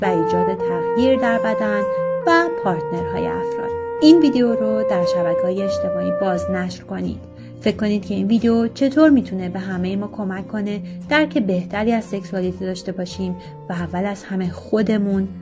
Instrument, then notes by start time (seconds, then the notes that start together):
horn
0.02 A4
0.58 A#4
1.13 C5
2.22 A#4
4.45 C5
5.57 D5
6.66 C5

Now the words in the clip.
و ایجاد تغییر در بدن و پارتنرهای افراد. این ویدیو رو در شبکه های اجتماعی باز نشر کنید. فکر کنید که این ویدیو چطور می‌تونه به همه ما کمک کنه درک بهتری از سکسوالیتی داشته باشیم و اول از همه خودمون